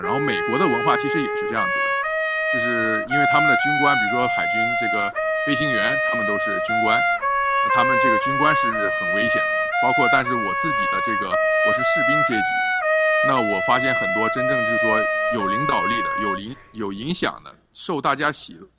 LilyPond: \new Staff \with { instrumentName = "trumpet" } { \time 4/4 \tempo 4 = 117 gis'2. cis''4 | dis''2 f''4 fis''4 | f''2 dis''2~ | dis''4 f''4 cis''4 c''4 |
cis''4 dis''2 f''4 | cis''2 dis''4 e''4 | fis''4 dis''4 e''2 | dis''2 cis''2 | }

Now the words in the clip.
然后美国的文化其实也是这样子的，就是因为他们的军官，比如说海军这个飞行员，他们都是军官，那他们这个军官是很危险的嘛。包括但是我自己的这个，我是士兵阶级，那我发现很多真正就是说有领导力的、有领有影响的、受大家喜